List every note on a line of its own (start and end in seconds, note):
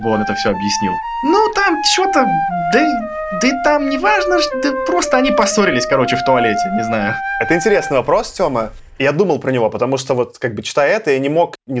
0.00 0.50 G5
0.51 1.01 A5
1.02 1.52 A#5
1.52 2.02 G#5
2.02 2.50 G5
2.50 3.00 F5
3.00 3.49 D#5
3.49 3.74 F5
3.75 4.00 D#5
4.02 4.50 D5
4.50 5.00 C5
5.01 5.49 D5
5.49 5.99 D#5
5.99 6.97 F5
6.97 7.97 G5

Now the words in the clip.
бы он это все объяснил? Ну, там что-то, да, да и там не важно, да просто они поссорились, короче, в туалете, не знаю. Это интересный вопрос, Тёма. Я думал про него, потому что вот как бы читая это, я не мог не